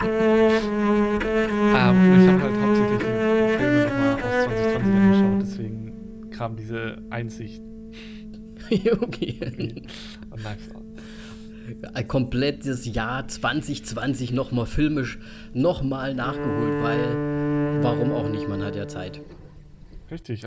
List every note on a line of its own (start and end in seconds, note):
0.01 0.61 A3
0.61 1.21 G#3
1.22 1.49 A3
1.49 1.79 G#3
1.79 2.39 F#3
2.40 3.00 G#3
3.02 3.59 A3
3.59 3.88 D4
3.88 4.18 C#4
4.20 4.49 B3
4.49 4.79 A3
4.81 5.40 G3
5.40 16.20 A3
16.22 19.22 D3